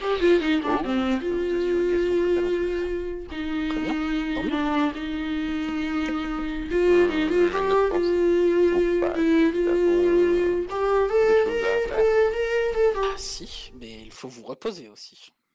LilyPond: \new Staff \with { instrumentName = "viola" } { \time 4/4 \tempo 4 = 146 g'8 f'8 dis'8 d'8 c'4 f'4~ | f'1 | dis'2. d'4 | dis'1~ |
dis'16 f'4 dis'8 f'8 g'4 f'8.~ | f'2~ f'16 e'4 f'8.~ | f'2 g'4 a'4 | ais'4 a'4 ais'4 a'8 g'8 | }